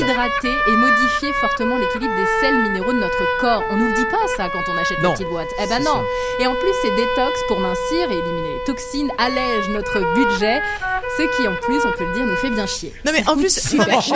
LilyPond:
\new Staff \with { instrumentName = "oboe" } { \time 4/4 \tempo 4 = 150 b'8 cis''8 d''2 cis''4 | b'4 a'2 b'4~ | b'4 a'4. b'8 cis''4~ | cis''4 b'2.~ |
b'1~ | b'2. cis''4~ | cis''8 b'8 ais'4 gis'4 fis'8 b'8~ | b'4 ais'4 b'2 | }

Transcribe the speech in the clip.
déshydrater et modifier fortement l'équilibre des sels minéraux de notre corps. On nous le dit pas ça quand on achète Non, la petite boîte. Eh ben non. ça. Et en plus, ces détox pour mincir et éliminer les toxines allègent notre budget. Ce qui, en plus, on peut le dire, nous fait bien chier. Non, mais Ça en plus- super non, mais- cher.